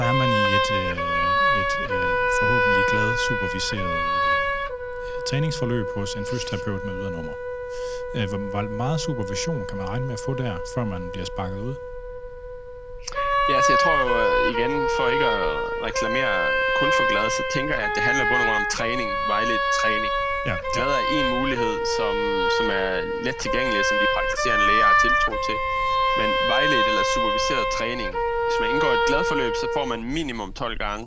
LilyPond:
\new Staff \with { instrumentName = "oboe" } { \time 4/4 \tempo 4 = 64 c''4 cis''4 b'2 | cis''4 b'2.~ | b'1~ | b'2 cis''4 b'8 ais'8~ |
ais'4 c''2 gis'4 | cis''2 c''4 ais'4~ | ais'4 c''4 d''4 c''4~ | c''2 ais'2 | }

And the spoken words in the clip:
er man i et, øh, et øh, forhåbentlig glad, superviseret øh, træningsforløb hos en fysioterapeut med ydernummer. Øh, hvor meget supervision kan man regne med at få der, før man bliver sparket ud? Ja, så altså jeg tror jo igen, for ikke at reklamere kun for glad, så tænker jeg, at det handler både om træning, vejledt træning. Ja, ja. Glad er en mulighed, som, som er let tilgængelig, som de praktiserende læger har tiltro til. Men vejledt eller superviseret træning, hvis man indgår et glad forløb, så får man minimum 12 gange